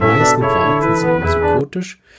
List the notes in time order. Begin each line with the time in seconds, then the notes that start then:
0.00 A2 C#4 A4 E5
0.18 B2 D4
0.39 C#3 E4 C#5
0.62 D3
0.81 E3 B4
1.01 B3
1.22 E2 E4 G#4
1.41 D4